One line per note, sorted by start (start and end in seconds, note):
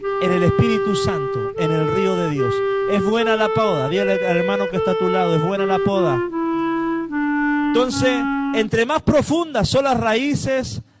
0.00 1.54 G4
1.54 2.33 A4
2.34 3.13 G4
3.16 3.93 A4
3.93 4.72 B4
4.73 5.52 A4
5.54 5.92 G4
5.92 6.29 F4
6.29 7.08 E4
7.08 7.87 D4
7.87 8.66 C#4